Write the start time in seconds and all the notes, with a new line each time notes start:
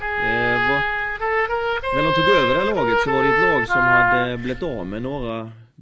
0.00 G#4
1.20 A4
1.48 A#4
1.82 C5
2.76 A#4
3.06 A4
3.67 F4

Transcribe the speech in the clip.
Eh, var, när de tog över det här laget så var det ett lag som hade blivit av med några